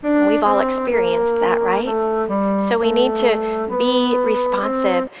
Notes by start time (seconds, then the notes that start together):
0.03 D4
0.44 C4
0.92 A#3
1.85 A3
2.27 G3
2.81 A3
3.68 B3
4.61 C4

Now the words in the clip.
And we've all experienced that, right? So we need to be responsive.